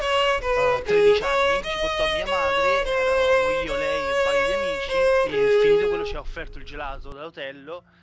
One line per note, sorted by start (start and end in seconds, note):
0.00 0.41 C#5
0.41 0.81 B4
0.86 1.21 G#4
1.21 1.62 C#5
1.63 2.24 D#5
2.26 2.84 C#5
2.84 3.65 C5
3.67 4.88 C#5
4.88 5.29 C5
5.31 6.12 G#4